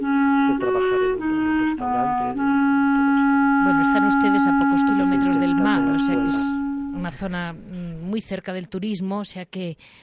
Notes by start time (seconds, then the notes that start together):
0.00 C#4
0.58 F#4
1.17 D#4
1.76 B3
2.34 C#4